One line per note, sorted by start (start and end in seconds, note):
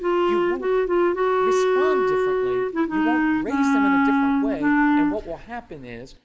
0.00 0.57 F4
0.59 0.87 F#4
0.87 1.14 F4
1.14 2.71 F#4
2.72 2.86 E4
2.87 3.44 D#4
3.45 4.58 C#4
4.58 5.15 D4